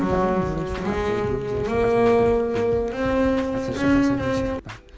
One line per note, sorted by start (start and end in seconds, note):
0.00 0.83 F#3
0.84 1.67 G#3
1.67 2.92 A#3
2.92 3.75 C4
3.76 4.17 C#4
4.17 4.59 C4